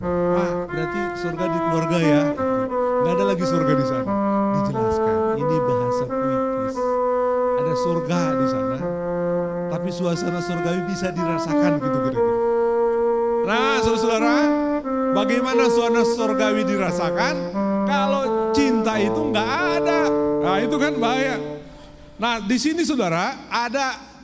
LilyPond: \new Staff \with { instrumentName = "bassoon" } { \time 4/4 \tempo 4 = 89 f4 f'4 e'4 d'8 c'8 | b4 c'4 g4 a4 | b4 c'4 b2 | c'4 f2 f'4~ |
f'8 e'8 d'8 c'8 ais2 | a4 d'4 c'4 ais4 | c'4 f4 g4 a4 | a,4 d2. | }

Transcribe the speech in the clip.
Pak, berarti surga di keluarga ya? Gitu. Nggak ada lagi surga di sana. Dijelaskan, ini bahasa puitis. Ada surga di sana, tapi suasana surgawi bisa dirasakan gitu kira-kira. Nah, saudara-saudara, bagaimana suasana surgawi dirasakan kalau cinta itu nggak ada? Nah, itu kan bahaya. Nah, di sini saudara ada